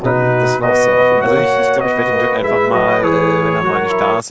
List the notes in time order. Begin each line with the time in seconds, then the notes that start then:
0.00 B2 D#4 F#4 B4
0.61 B3 F#4 B4 D#5
1.21 A#3 C#5 F#5
1.80 B3 B4 D#5
2.11 A#3
2.42 G#3 E4 E5
2.70 F#3 F#4 D#5
3.01 E3 G#4 C#5
3.60 F#3 F#4 A#4
3.89 E4